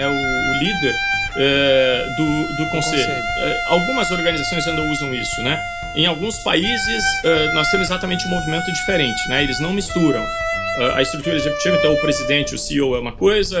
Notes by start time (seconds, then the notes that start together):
0.00 F5
0.64 G5
1.31 F5
6.62 G5
7.23 F5
7.89 F#5
9.88 E5
11.23 D5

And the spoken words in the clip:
É o, o líder é, do, do conselho. conselho. É, algumas organizações ainda usam isso, né? Em alguns países é, nós temos exatamente um movimento diferente, né? Eles não misturam a estrutura executiva, então o presidente, o CEO é uma coisa